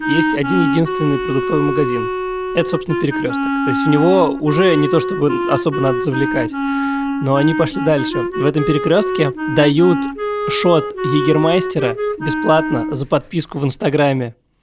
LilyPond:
\new Staff \with { instrumentName = "clarinet" } { \time 4/4 \tempo 4 = 148 dis'4 cis'4 fis'2~ | fis'2. f'8 dis'8 | cis'2. fis'4~ | fis'4 f'4 fis'4 dis'4 |
cis'2 dis'4 cis'8 dis'8 | f'8 fis'8 gis'4 fis'4 dis'4 | cis'4 gis'2 fis'4~ | fis'4 g'8 gis'8 dis'2 | }